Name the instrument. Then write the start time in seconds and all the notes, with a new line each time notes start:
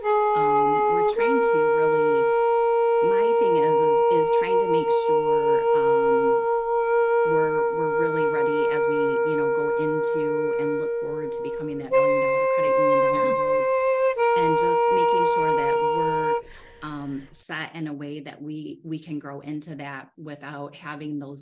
saxophone
0.00 G#4
1.15 A#4
11.90 C5
14.15 A#4